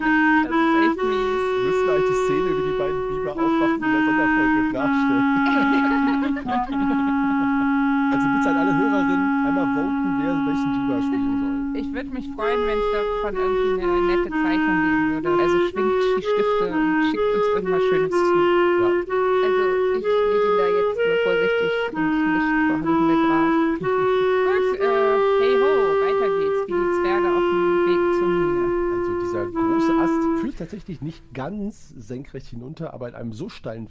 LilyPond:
\new Staff \with { instrumentName = "clarinet" } { \time 4/4 \tempo 4 = 63 dis'8 e'8 fis'2~ fis'8 e'8 | dis'4 cis'4.~ cis'16 b16 cis'4~ | cis'1~ | cis'4 gis'4 fis'8 f'8 dis'4 |
f'8 fis'8 gis'8 dis'8 gis'8 fis'8 f'4 | fis'4 gis'4 ais'4 dis'4 | e'4 fis'4 g'2 | f'2. e'4 | }